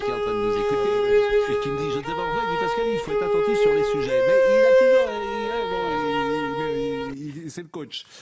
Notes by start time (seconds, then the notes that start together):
0.00 G#4
2.03 A#4
3.07 G#4
4.08 C5
5.07 A#4